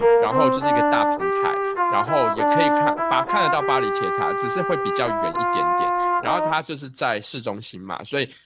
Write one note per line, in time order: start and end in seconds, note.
0.00 0.27 A#3
0.31 0.60 C4
0.60 1.19 D4
1.19 1.76 G4
1.76 2.06 F4
2.07 2.37 E4
2.38 2.96 D4
2.96 3.26 E4
3.27 3.57 F4
3.58 5.05 G4
5.05 5.34 E4
5.34 6.23 F4
6.24 6.53 D#4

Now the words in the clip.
然后就是一个大平台，然后也可以看把看得到巴黎铁塔，只是会比较远一点点。然后它就是在市中心嘛，所以